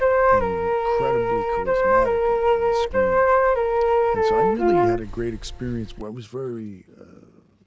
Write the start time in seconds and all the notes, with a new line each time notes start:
0.00 C5
0.40 A#4
1.66 C5
2.04 A#4
2.93 C5
3.55 A#4
4.15 A4
4.58 F4